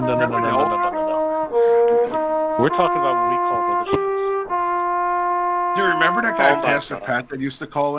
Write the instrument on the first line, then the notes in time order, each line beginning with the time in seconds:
trombone
0.00 D#4
0.32 F4
0.91 D#4
1.50 A#3
2.11 D#4
2.69 F4
3.86 G4
4.49 F4
6.25 E4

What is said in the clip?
not- no, no, no, no, no, no, no, no, no. We're talking about what we called other shows. Do you remember that guy Oh, Pastor God. Pat that used to call